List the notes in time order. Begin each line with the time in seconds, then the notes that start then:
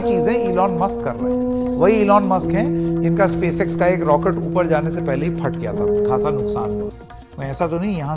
0.00 A#3
1.19 B3
2.40 E3
5.71 G#3